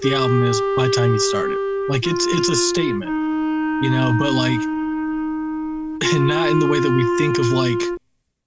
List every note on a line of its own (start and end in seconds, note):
0.00 2.00 G4
2.02 3.02 F4
3.02 6.00 D#4
6.00 7.97 F4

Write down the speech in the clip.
the album is by the time you start it. Like it's it's a statement, you know, but like and not in the way that we think of like